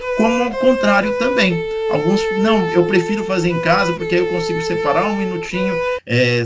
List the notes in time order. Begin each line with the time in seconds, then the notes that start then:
0.00 B4
0.52 C5
1.00 B4
1.48 A4
3.48 B4
3.98 A4
5.52 B4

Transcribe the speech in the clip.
Como ao contrário também. Alguns, não, eu prefiro fazer em casa, porque aí eu consigo separar um minutinho, é,